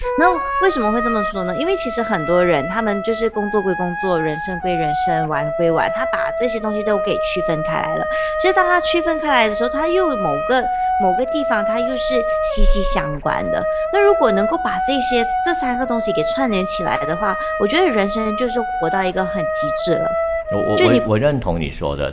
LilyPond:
\new Staff \with { instrumentName = "flute" } { \time 4/4 \tempo 4 = 91 b'8 cis''8 dis''4 e''2~ | e''4 gis''2 fis''4 | e''2 dis''2~ | dis''1 |
fis''4 e''4 dis''4 cis''4 | dis''4 e''4 fis''2 | e''4 dis''2. | fis''4 dis''4 e''4 dis''4 | }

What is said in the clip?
那为什么会这么说呢？因为其实很多人他们就是工作归工作，人生归人生，玩归玩，他把这些东西都给区分开来了。其实当他区分开来的时候，他又某个某个地方，他又是息息相关的。那如果能够把这些这三个东西给串联起来的话，我觉得人生就是活到一个很极致了。我我我我认同你说的。